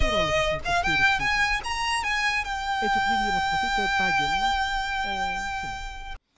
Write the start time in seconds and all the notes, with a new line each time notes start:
0.00 D#5
0.64 F5
0.83 G5
1.19 G#5
1.64 A#5
2.03 G#5
2.44 G5